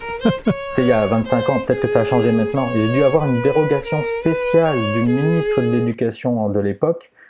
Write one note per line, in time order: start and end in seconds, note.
0.00 0.19 A#4
0.19 0.40 C5
0.44 1.24 C#5
1.24 1.66 C5
1.71 2.55 G#4
2.55 3.18 C#5
3.19 3.82 B4
3.83 4.23 A#4
4.23 4.64 B4
4.64 5.06 C#5
5.06 5.91 G#4